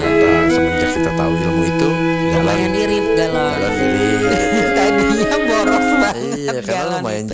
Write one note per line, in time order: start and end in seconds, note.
0.00 0.24 G#3
0.00 0.71 E4
0.00 0.47 G#4
0.00 0.49 E5
0.26 0.47 E3
0.47 0.94 B3
0.47 3.65 B4
0.47 0.93 F#5
0.71 0.94 D#4
0.93 2.57 E3
0.93 3.52 E4
0.93 3.28 G#5
2.57 2.81 F#3
2.85 3.04 G#3
3.04 3.28 A3
3.30 3.77 B3
3.30 4.22 F#5
3.52 4.69 D#4
3.66 3.76 A4
3.76 4.23 C4
3.76 6.09 G#4
4.22 5.62 C#4
4.22 5.16 F5
4.71 5.17 C#4
5.17 6.09 D#4
5.17 5.64 D#5
5.62 6.09 C4
5.62 6.09 F5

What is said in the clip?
kan. Nah, semenjak kita tahu ilmu itu Lumayan irit galon. galon irit ya. Tadinya boros banget Iya, karena galon lumayan itu.